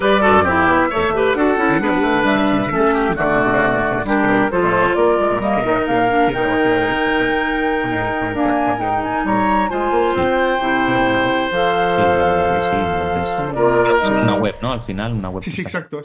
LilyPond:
<<
  \new Staff \with { instrumentName = "flute" } { \time 4/4 \tempo 4 = 133 d''4 e''2 fis''4~ | fis''4 e''2 d''4~ | d''4 ais'4 c''4 d''4 | dis''4 f''4 g''2~ |
g''2~ g''8 gis''4 g''8 | gis''8 ais''4 gis''4 g''4.~ | g''4. f''2~ f''8~ | f''2 d''4 dis''4 | }
  \new Staff \with { instrumentName = "oboe" } { \time 4/4 b'8 a'8 g'4 cis''8 b'8 a'4 | b'2 a'8 g'8 fis'4~ | fis'4 g'4 a'4 ais'4~ | ais'1~ |
ais'1~ | ais'8 cis''4 c''2~ c''8~ | c''1~ | c''2 ais'2 | }
  \new Staff \with { instrumentName = "clarinet" } { \time 4/4 g'8 fis'8 e'4 a'8 g'8 fis'8 e'8 | d'2 cis'4 a4~ | a4 d'4 f'2 | ais8 dis'4 d'8 dis'2~ |
dis'2~ dis'8 ais4 dis'8~ | dis'4. f'2 e'8~ | e'4. a'2~ a'8~ | a'2 f'4 dis'4 | }
  \new Staff \with { instrumentName = "bassoon" } { \time 4/4 g4 c'8 b8 a4 d'8 cis'8 | b8 a8 g4 a4 d4~ | d4 g4 f4 ais8 gis8 | g8 dis8 ais4 dis2~ |
dis4. dis'4 d'4 dis'8~ | dis'8 g4 gis8 ais8 c'4 c8~ | c4. f2~ f8~ | f2 ais4 g4 | }
>>